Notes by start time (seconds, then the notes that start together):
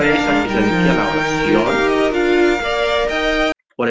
0.00 A#3 D4 A#4 F5
0.27 G#3
0.46 G3 D#4 G5
0.70 F3
0.96 D#3
1.45 F4
1.64 D#4 G4 F5
1.88 D#5
2.11 D4 F4 F5
2.60 A#3 A#4 D5
3.08 D#4 D#5 G5